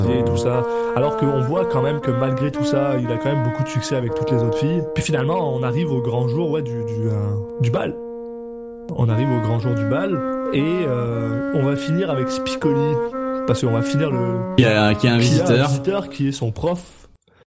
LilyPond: \new Staff \with { instrumentName = "bassoon" } { \time 4/4 \tempo 4 = 119 ais,4 ais4 a4 ais4 | c'4 d'4 dis'2 | dis2 ais2~ | ais1~ |
ais2 dis'4 cis'4 | c'4 gis4 cis'2 | c'4 ais4 c'4 cis'4 | fis4 gis4 cis2 | }